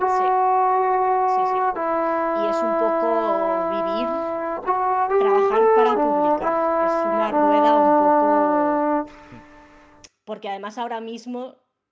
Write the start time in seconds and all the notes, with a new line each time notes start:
0.00 F#4
1.75 E4
4.66 F#4
5.09 G4
5.52 A4
5.96 D4
6.42 E4
7.30 D4